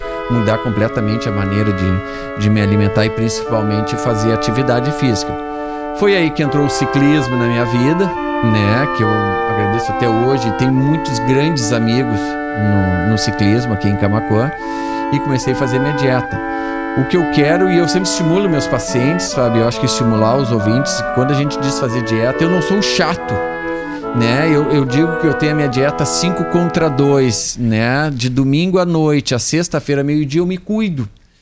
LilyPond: <<
  \new Staff \with { instrumentName = "flute" } { \time 4/4 \tempo 4 = 70 e''1 | fis''2.~ fis''8 g''8~ | g''8 a''2 g''4.~ | g''8 a''4 fis''2~ fis''8~ |
fis''8 g''8 a''4 g''2 | fis''4 e''4. d''8 cis''4 | d''4 cis''4 b'2 | a'4 b'4 gis'2 | }
  \new Staff \with { instrumentName = "oboe" } { \time 4/4 b'4 cis''2. | d''2.~ d''8 c''8~ | c''4. d''2 c''8 | ais'8 a'2.~ a'8~ |
a'2 b'4 a'4~ | a'4 b'8 gis'8 a'8 b'8 e'4 | fis'4 e'8 a'4. gis'4 | e'4 fis'4 e'2 | }
  \new Staff \with { instrumentName = "clarinet" } { \time 4/4 gis'2. a'4~ | a'2.~ a'8 g'8~ | g'8 f'2. e'8~ | e'4. d'2~ d'8~ |
d'4 e'4 d'4 e'4 | d'2 cis'8 b8 a4~ | a8 b8 cis'8 e'8 fis'4 b8 e'16 d'16 | cis'4 b2. | }
  \new Staff \with { instrumentName = "bassoon" } { \time 4/4 e'4 cis'2 a4 | d'2.~ d'8 e'8~ | e'8 f'8 e'8 d'8 c'8 ais4 c'8~ | c'8 cis'4 d'2~ d'8~ |
d'4 cis'4 b4 cis'4 | d'4 gis8 e8 fis8 gis8 a8 g8 | fis8 gis8 a8 cis8 d8 b,8 e4 | a,4 dis4 e2 | }
>>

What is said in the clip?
mudar completamente a maneira de, de me alimentar e principalmente fazer atividade física. Foi aí que entrou o ciclismo na minha vida, né? Que eu agradeço até hoje. Tem muitos grandes amigos no, no ciclismo aqui em Camacuã. E comecei a fazer minha dieta. O que eu quero, e eu sempre estimulo meus pacientes, Fábio, eu acho que estimular os ouvintes, quando a gente diz fazer dieta, eu não sou um chato. Né? Eu, eu digo que eu tenho a minha dieta 5 contra 2, né? De domingo à noite, a sexta-feira, meio-dia, eu me cuido.